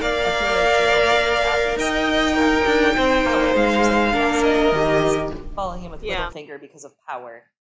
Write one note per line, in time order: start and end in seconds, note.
0.00 1.75 A#3
0.00 2.35 A#4
0.00 1.78 D5
0.00 1.77 F5
1.75 2.64 D#4
1.75 2.35 D#5
1.75 3.55 G5
2.35 4.12 D#4
2.35 2.94 A#4
2.65 2.95 D4
2.96 3.25 C4
2.96 4.12 C5
3.25 3.55 A#3
3.55 4.13 G#3
3.55 4.43 F5
4.12 4.72 A#3
4.12 4.71 D4
4.12 5.30 A#4
4.43 5.31 D#5
4.72 5.30 D#3
4.72 5.33 G4